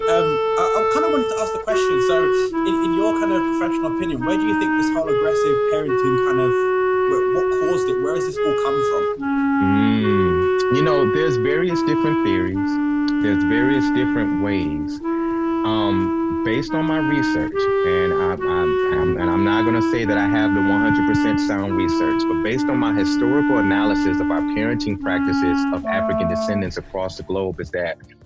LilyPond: \new Staff \with { instrumentName = "clarinet" } { \time 4/4 \tempo 4 = 72 a'2 fis'4 e'4~ | e'4 dis'4 gis'4 fis'4~ | fis'2 gis'4 cis'4 | fis'2 e'4 d'4~ |
d'2 e'2 | dis'4 g'4 fis'4 e'4 | d'2 e'4 d'4~ | d'2 cis'4 a4 | }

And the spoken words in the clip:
Um, I, I, kind of wanted to ask the question. So, in, in your kind of professional opinion, where do you think this whole aggressive parenting kind of what caused it? Where has this all come from? Mm, you know, there's various different theories. There's various different ways. Um, based on my research, and I'm, I'm, I'm and I'm not going to say that I have the 100% sound research, but based on my historical analysis of our parenting practices of African descendants across the globe, is that